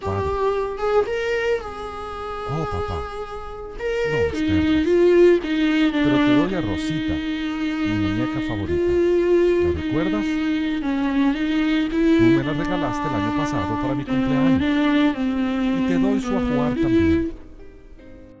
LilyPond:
\new Staff \with { instrumentName = "viola" } { \time 4/4 \tempo 4 = 111 g'4. gis'8 ais'4 gis'4~ | gis'2. ais'4 | dis'4 f'4 dis'4 d'4 | dis'1 |
f'2 dis'2 | cis'4 dis'4 e'4 d'4~ | d'2 c'4 d'4 | c'2 b4 e'4 | }